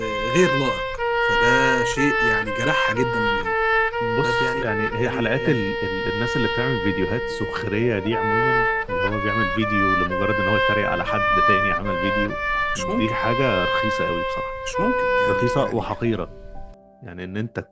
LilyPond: \new Staff \with { instrumentName = "oboe" } { \time 4/4 \tempo 4 = 122 c''2 ais'2 | a'4 c''4 ais'4 a'4 | ais'4. a'8 ais'2~ | ais'1~ |
ais'8 a'4. b'8 cis''4 d''8~ | d''8 c''2 d''4. | c''4 d''4 c''2~ | c''2 b'2 | }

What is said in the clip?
غير لائق. فده شيء يعني جرحها جدا من جوه. بص يعني يعني هي يعني حلقات يعني ال... ال... الناس اللي بتعمل فيديوهات سخرية دي عموما اللي هو بيعمل فيديو لمجرد إن هو يتريق على حد تاني عمل فيديو مش دي ممكن. حاجة رخيصة قوي بصراحة. مش ممكن يعني رخيصة يعني وحقيرة. يعني إن أنت.